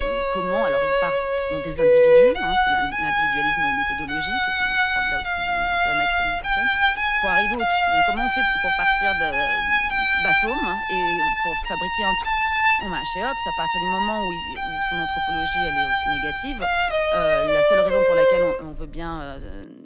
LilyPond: \new Staff \with { instrumentName = "violin" } { \time 4/4 \tempo 4 = 103 cis''2. b'4 | fis''4 gis''2 fis''4~ | fis''4 f''2 g''4 | gis''4 f''4 g''2 |
gis''4 g''4 a''2 | ais''4 a''4 ais''2~ | ais''4 g''2.~ | g''8 f''8 dis''4 d''8. c''4~ c''16 | }